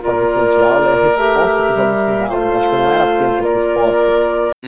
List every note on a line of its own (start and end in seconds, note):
0.00 1.15 A#3
0.00 1.13 F4
0.00 2.29 A#4
0.00 1.16 D5
1.15 1.72 A3
1.15 2.28 G4
1.15 2.29 E5
1.74 2.30 G3
2.28 3.40 A3
2.28 4.53 F4
2.28 3.42 C5
2.28 3.43 F5
3.40 4.53 A#3
3.40 4.53 A#4
3.40 4.53 D5